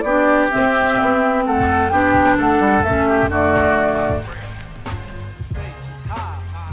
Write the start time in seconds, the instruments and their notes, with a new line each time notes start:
0.00 bassoon B3, clarinet D4, oboe G4, flute D5
0.50 clarinet C4, bassoon C4, flute E5
1.01 bassoon B3
1.45 bassoon A3, oboe A4, flute F#5
1.88 bassoon B3, clarinet D4, oboe G4, flute G5
2.37 bassoon A3, oboe A4, flute F#5
2.59 bassoon G3
2.83 bassoon A3, clarinet C#4, flute E5
3.07 oboe G4
3.28 bassoon D3, clarinet A3, oboe F#4, flute D5